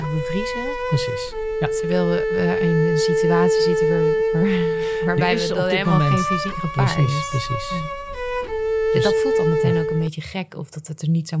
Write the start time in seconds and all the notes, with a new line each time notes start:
0.00 B4
1.31 A4
5.84 D5
6.51 C#5
8.13 B4
8.47 A4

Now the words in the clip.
of bevriezen. Precies. Ja. Terwijl we we in een situatie zitten waar, waar- waarbij we dat helemaal moment- geen fysiek gevaar Precies, is. precies. Ja. Dus- dat voelt dan meteen ook een beetje gek of dat het er niet zou